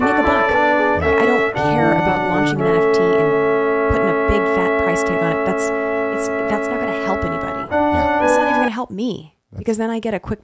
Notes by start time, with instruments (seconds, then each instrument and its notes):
0.00 tuba D4, trombone F#4, horn A4, trumpet D5
0.23 tuba C#4, trombone E4
0.50 tuba B3, trombone D4
0.76 horn G#4
1.01 tuba A3, trombone C#4, horn A4, trumpet E5
1.53 tuba D3, trombone D4, trumpet F#5
1.78 tuba E3
2.07 tuba F#3
2.31 tuba D3
2.54 tuba A3, trombone C#4, trumpet E5
7.70 trombone D4, tuba D4, trumpet F#5
7.95 tuba C#4
8.18 tuba B3, horn B4, trumpet G#5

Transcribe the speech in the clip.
make a buck. yeah I don't care about launching an NFT and putting a big fat price tag on it. That's, it's, that's not going to help anybody. yeah It's not even going to help me That's- because then I get a quick